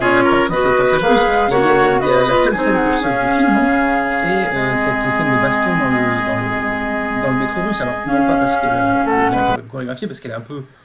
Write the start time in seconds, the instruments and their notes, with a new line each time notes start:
0.00 bassoon C#4, clarinet F4, oboe G#4, flute C#5
0.24 oboe A#4
0.48 bassoon B3, clarinet F#4, oboe B4, flute D#5
1.01 bassoon A#3, clarinet G#4, flute F5
1.27 bassoon G#3
1.50 bassoon A#3, clarinet F#4, oboe C#5, flute F#5
1.99 bassoon B3, oboe B4, flute D#5
2.27 clarinet F4
2.51 clarinet D#4, oboe G#4, flute G#5
2.57 bassoon C4
2.75 flute F#5
3.00 bassoon C#4, clarinet C#4, flute F5
3.52 bassoon C#3
4.53 bassoon G#3, clarinet C4, flute D#5
8.04 clarinet C#4, bassoon C#4, flute F5
9.04 bassoon A3, oboe A4, flute F#5
9.32 bassoon G#3, oboe B4